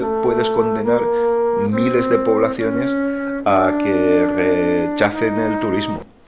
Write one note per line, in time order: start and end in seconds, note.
0.00 0.83 A3
0.83 1.69 A#3
1.71 2.56 C4
2.57 3.43 C#4
3.45 5.12 D4
5.12 5.98 D#4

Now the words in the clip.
puedes condenar miles de poblaciones a que rechacen el turismo.